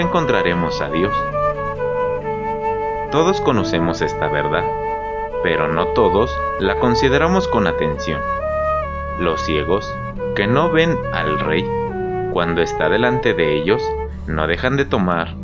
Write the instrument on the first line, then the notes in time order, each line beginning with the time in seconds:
flute
0.00 B4
0.89 C#5
1.31 D5
1.54 C#5
1.76 B4
2.23 A4
3.07 G#4
3.53 E4
3.99 A4
5.30 B4
5.75 A4
6.17 C#5
6.62 A4
7.06 B4
7.96 C#5
8.39 D#5
8.81 C#5
10.17 B4
11.03 C#5
11.44 A#4
11.89 F#4
12.37 G#4
12.80 A4
13.22 B4
13.66 A4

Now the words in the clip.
encontraremos a Dios. Todos conocemos esta verdad, pero no todos la consideramos con atención. Los ciegos, que no ven al Rey, cuando está delante de ellos, no dejan de tomar